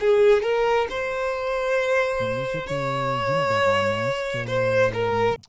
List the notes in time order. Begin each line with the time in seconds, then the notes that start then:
0.00 G#4
0.42 A#4
0.90 C5
2.67 C#5
4.47 C5
4.93 A#4